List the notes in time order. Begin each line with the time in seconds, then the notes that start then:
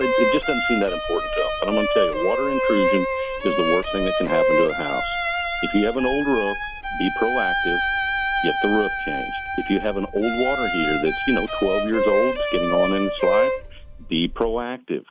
0.00 C5
0.42 F5
0.87 D#5
1.70 D5
2.12 C5
3.40 C#5
3.83 D#5
4.28 C5
4.68 F5
5.97 G#5
6.82 G5
10.21 F5
11.04 G5
11.47 D#5
11.93 C5
12.35 D5
13.18 C5